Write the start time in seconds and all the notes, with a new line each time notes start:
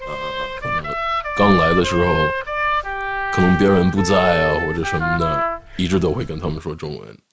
0.00 C5
0.61 D5
0.83 E5
1.23 D5
1.83 C5
2.45 D5
2.83 G4
3.96 A4
4.82 G4
4.99 F4
5.18 E4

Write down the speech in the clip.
嗯嗯嗯。反正刚来的时候，可能别人不在啊或者什么的，一直都会跟他们说中文，